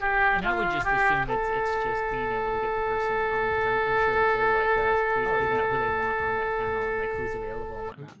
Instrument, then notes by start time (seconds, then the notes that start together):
oboe
0.00 G4
0.43 F4
0.84 G4
1.27 A4